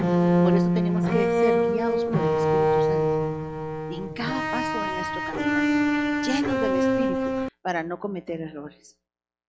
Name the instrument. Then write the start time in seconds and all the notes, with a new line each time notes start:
double bass
0.00 F3
1.09 A#3
2.13 D#3
4.27 D#4
5.36 D4
6.46 C4